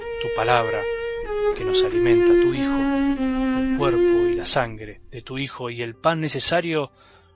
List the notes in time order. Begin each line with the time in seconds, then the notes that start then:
0.00 A#4
1.25 G#4
1.59 F#4
1.92 F4
2.53 C#4
3.16 C4
3.80 F4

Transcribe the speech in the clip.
tu palabra que nos alimenta, tu Hijo, el cuerpo y la sangre de tu Hijo y el pan necesario